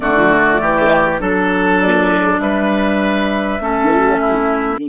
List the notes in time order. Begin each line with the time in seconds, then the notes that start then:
0.00 D3 A3 F#4 D5
0.60 E3 G4
1.19 F#3 D4 A4
1.80 D5
2.39 G3 B4 E5
3.60 A3 C#4 A4
4.20 E4